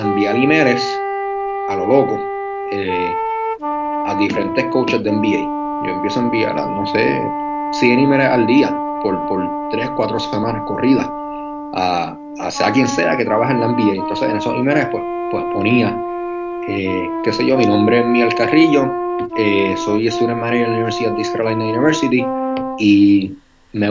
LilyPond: \new Staff \with { instrumentName = "saxophone" } { \time 4/4 \tempo 4 = 84 g'1 | a'4 d'4 e'4 d'4~ | d'1~ | d'1~ |
d'4. cis'4 d'4 dis'8~ | dis'8 f'2. e'8~ | e'8 f'2~ f'8 e'4 | f'2 e'4 c'4 | }